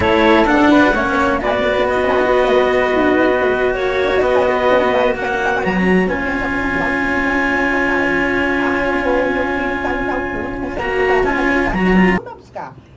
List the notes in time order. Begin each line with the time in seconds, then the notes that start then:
0.00 A3 E4 A4 C#5
0.44 D4 F#5
0.69 B4
0.94 A#3 C#4 C#5
1.40 B3 F#4 B4 D5
1.88 D#5
3.74 A#3 C#5
4.21 B3 B4 D#5
5.14 A#3 C#5 F#5
5.63 F#3 A#5
6.07 C#4 F4 G#5
10.77 A#3 F#4 A#5
11.23 C#4 F4 G#5
11.72 F#3 F#4 A#5
11.96 F4